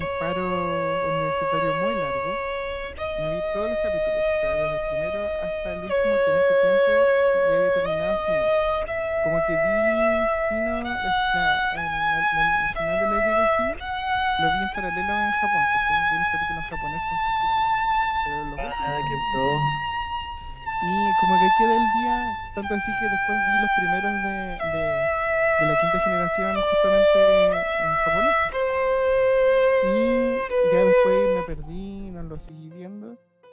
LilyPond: \new Staff \with { instrumentName = "violin" } { \time 4/4 \tempo 4 = 61 cis''2. dis''4~ | dis''2 cis''2 | dis''4 e''2 fis''4 | gis''4 e''4 fis''4 gis''4~ |
gis''4 a''2 ais''4~ | ais''4 a''2 g''4~ | g''4 e''2 d''4 | e''4 c''2 b'4 | }